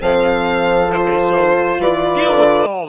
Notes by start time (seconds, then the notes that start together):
0.01 F3 C4 A4 F5
0.88 F4 C5
1.79 E3 B4 D5
2.26 D3